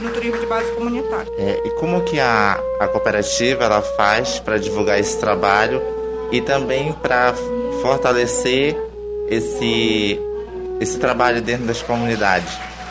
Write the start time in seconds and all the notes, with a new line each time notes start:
0.00 A#4
0.92 A4
1.24 A#4
2.51 C5
3.16 C#5
4.44 A4
6.98 B4
8.59 A4
8.91 G#4
10.49 F#4
11.14 F4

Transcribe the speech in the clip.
no turismo de base comunitária. É, e como que a, a cooperativa ela faz para divulgar esse trabalho e também para fortalecer esse, esse trabalho dentro das comunidades.